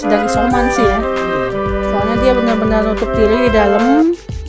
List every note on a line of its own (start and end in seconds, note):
0.00 0.23 D4
0.00 0.50 G#4
0.00 0.26 B4
0.00 0.51 F5
0.23 0.48 C4
0.23 0.51 C5
0.50 0.76 B3
0.50 3.53 G4
0.50 1.01 D5
0.50 0.75 G5
0.75 0.99 G3
0.75 0.99 F5
0.99 1.50 C4
0.99 1.52 C5
0.99 1.49 D#5
1.50 3.02 G3
1.50 3.00 B4
1.50 3.01 D5
3.00 3.29 C4
3.00 4.01 C5
3.00 3.54 E5
3.30 3.52 B3
3.52 4.02 A3
3.52 4.02 A4
3.52 4.02 F5